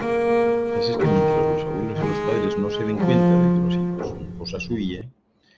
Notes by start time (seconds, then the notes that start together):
0.00 A#3
1.03 D#3
2.01 G#3
3.00 F3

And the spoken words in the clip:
Lo que pasa es que mientras los abuelos y los padres no se den cuenta de que los hijos son cosa suya